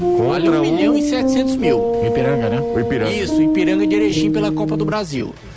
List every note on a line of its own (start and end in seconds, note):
0.00 0.38 F4
0.38 0.77 E4
0.77 1.18 D4
1.19 1.60 C4
1.62 3.26 A#3
3.27 4.09 D#4
4.12 4.92 D#3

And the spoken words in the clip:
Contra vale um o- milhão e setecentos mil. Ipiranga, né? O Ipiranga. Isso, Ipiranga de Erechim pela Copa do Brasil.